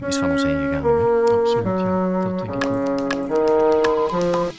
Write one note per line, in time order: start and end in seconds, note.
0.01 0.82 C#4
0.82 1.63 A#3
1.63 2.45 F#3
2.47 3.28 C#3
3.28 4.10 D#3
4.11 4.51 F3